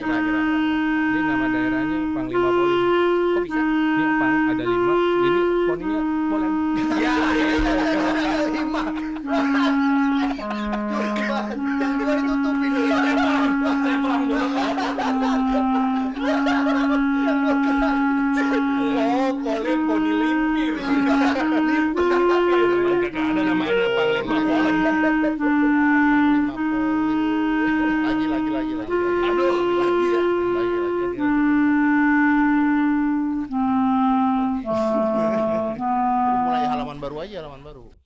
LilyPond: \new Staff \with { instrumentName = "clarinet" } { \time 4/4 \tempo 4 = 52 dis'2 f'4 dis'4 | f'4 dis'2. | cis'4 gis4 cis'2~ | cis'4 c'4 cis'2~ |
cis'4 dis'4 cis'8 dis'8 f'4 | dis'8 ais'8 dis'4 d'4 dis'4~ | dis'4 f'2 d'4~ | d'4 c'4 a4 b4 | }